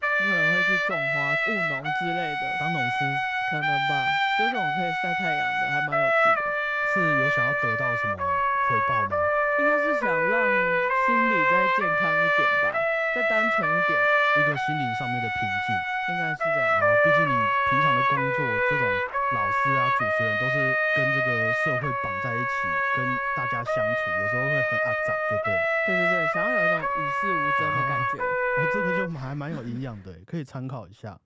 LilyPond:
\new Staff \with { instrumentName = "trumpet" } { \time 4/4 \tempo 4 = 66 d''4 e''4 fis''2 | g''4 fis''4. e''8 d''4~ | d''4 cis''4 d''4 b'4 | c''4 d''4 e''4 d''4 |
fis''2 e''8 d''8 cis''4 | b'4 cis''4 dis''2 | cis''2 dis''2 | e''4 dis''8 cis''4. b'4 | }